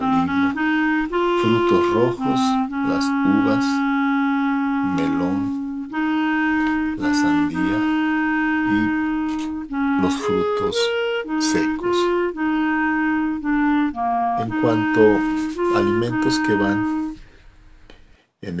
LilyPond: \new Staff \with { instrumentName = "clarinet" } { \time 4/4 \tempo 4 = 112 c'8 cis'8 dis'4 f'2 | c'4 cis'2.~ | cis'2. dis'4~ | dis'4 d'4 dis'2~ |
dis'2 cis'4 gis'4 | ais'4 dis'4 f'4 dis'4~ | dis'4 d'4 ais4 dis'4~ | dis'4 f'4 dis'2 | }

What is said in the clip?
lima, frutos rojos, las uvas, melón, la sandía y los frutos secos. En cuanto a alimentos que van en